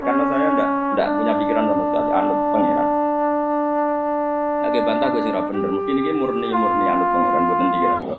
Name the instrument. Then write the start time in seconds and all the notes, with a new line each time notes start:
trombone
0.00 C#4
1.04 D4
5.52 G4
6.52 F4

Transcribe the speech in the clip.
karena saya ndak ndak punya pikiran sama sekali anut pangeran. Oke bantah gue sih bener. Mungkin ini murni murni anut pangeran buatan pikiran gue.